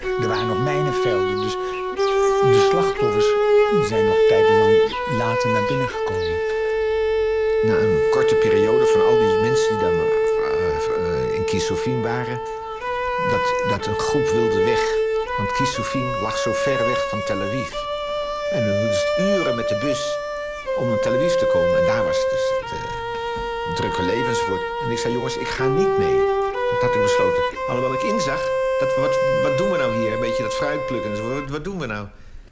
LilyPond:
\new Staff \with { instrumentName = "violin" } { \time 4/4 \tempo 4 = 61 fis'2 g'4 gis'4 | a'4 b'4 a'2~ | a'1~ | a'4 b'4 a'4. b'8 |
cis''2 d''2~ | d''4 c''2 ais'4~ | ais'2 g'4 b'4 | c''1 | }